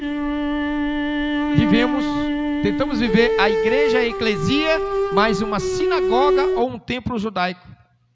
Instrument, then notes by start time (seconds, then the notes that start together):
viola
0.00 D4
3.05 A4
4.09 G4
5.59 F#4